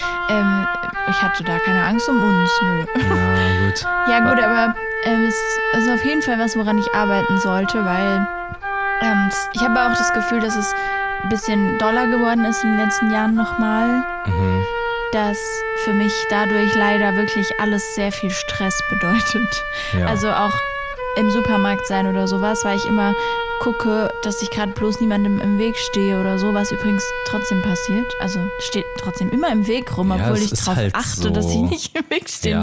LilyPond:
\new Staff \with { instrumentName = "oboe" } { \time 4/4 \tempo 4 = 63 f'4 g'8 a'8 ais'4 a'4 | f'4 a'2 ais'4 | f'4 g'4 f'4 g'4 | a'4 g'4 f'4 ais'4 |
a'2. d''4~ | d''4 cis''4 b'4 ais'4~ | ais'2 b'2~ | b'1 | }